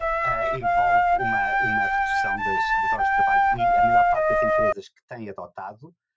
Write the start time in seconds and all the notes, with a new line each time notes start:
0.00 E5
0.61 F5
1.18 G5
2.37 A5
2.97 G5
3.57 F5
4.14 D#5